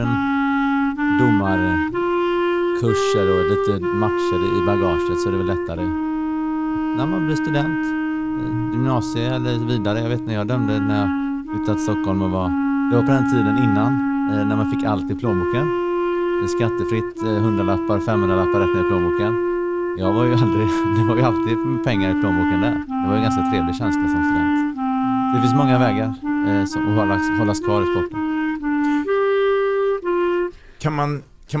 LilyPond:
\new Staff \with { instrumentName = "clarinet" } { \time 4/4 \tempo 4 = 63 cis'4 d'8 dis'8 f'4 g'4 | f'2 dis'2~ | dis'2. cis'4 | dis'4 cis'2. |
f'2 e'4 f'4~ | f'4 e'2 d'4 | c'4 d'4 c'4. d'8 | dis'4 f'8 dis'8 d'8 g'4 f'8 | }